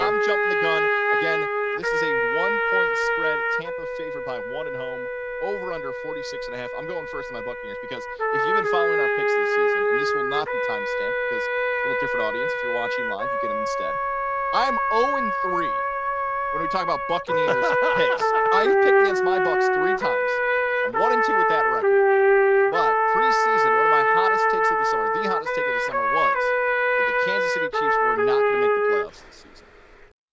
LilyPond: \new Staff \with { instrumentName = "trumpet" } { \time 4/4 \tempo 4 = 66 gis'2 ais'2 | b'1~ | b'4 a'8 gis'2 b'8~ | b'2~ b'8 cis''4.~ |
cis''2. b'4 | a'8 g'8 fis'4 b'4 a'4 | g'4 a'2. | b'8 cis''8 b'4. a'8 gis'4 | }